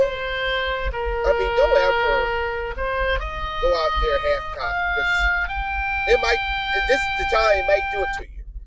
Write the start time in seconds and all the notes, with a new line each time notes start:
0.00 C5
0.93 A#4
2.76 C5
3.19 D#5
4.60 F5
5.48 G5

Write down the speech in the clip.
I mean, don't ever go out there half cocked because it might. This is the time it might do it to you.